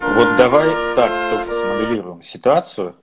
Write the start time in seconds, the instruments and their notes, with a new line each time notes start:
0.00 bassoon A#2, clarinet D4, oboe F4, flute A#4
0.47 bassoon A#3, clarinet F4, oboe A#4, flute D5
0.95 bassoon A3, oboe C5, flute F5
1.46 bassoon A#3, oboe A#4, flute D5